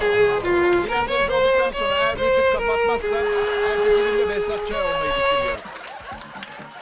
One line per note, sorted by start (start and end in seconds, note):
0.00 0.42 G#4
0.43 0.86 F4
0.88 1.07 A#4
1.07 1.28 C#5
1.28 1.71 C5
1.72 2.15 C#5
2.17 2.57 C5
2.57 3.00 A#4
3.01 4.71 G#4
4.71 5.56 C#5